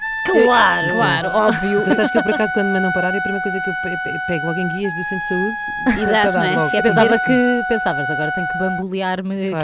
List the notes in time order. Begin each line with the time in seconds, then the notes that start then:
0.00 A5
1.20 F#5
4.82 G#5
5.99 F#5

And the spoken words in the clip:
Claro. Claro, óbvio. Você sabes que eu, por acaso, quando me mandam parar, é a primeira coisa que eu pe- pe- pego logo em guias do centro de saúde E dás, para não é? logo. Que é Pensava que pensavas, agora tenho que bambolear-me Claro.